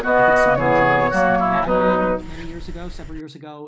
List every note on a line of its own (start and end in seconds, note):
0.00 0.41 B3
0.00 0.57 B3
0.00 0.57 F#4
0.00 0.55 D#5
0.43 0.57 A#3
0.55 1.11 E3
0.55 1.11 B3
0.55 1.10 G#4
0.55 1.64 C#5
1.10 1.63 F#3
1.10 1.65 A#3
1.10 1.37 F#4
1.39 1.66 E4
1.63 2.17 B2
1.63 2.20 F#3
1.63 2.20 D#4
1.63 2.20 B4